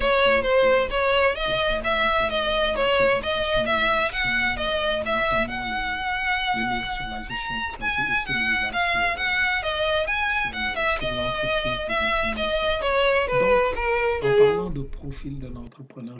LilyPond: \new Staff \with { instrumentName = "violin" } { \time 4/4 \tempo 4 = 131 cis''4 c''4 cis''4 dis''4 | e''4 dis''4 cis''4 dis''4 | e''4 fis''4 dis''4 e''4 | fis''1 |
ais''4 gis''4 fis''4 f''4 | fis''4 dis''4 gis''4 fis''8 e''8 | dis''2 e''4 dis''4 | cis''4 b'4 ais'4 gis'4 | }